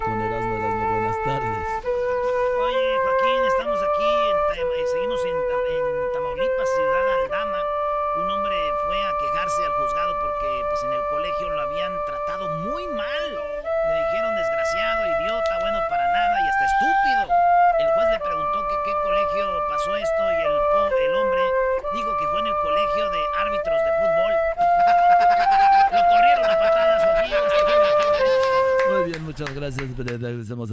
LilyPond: \new Staff \with { instrumentName = "flute" } { \time 4/4 \tempo 4 = 66 a'2 b'4 c''4 | d''4 b'2 c''4 | d''1~ | d''2. e''4~ |
e''4. f''8 g''4 f''8 e''8 | d''2 e''8 d''8 c''4 | d''2 e''4 f''4 | g''8 f''8 e''4 d''4 c''4 | }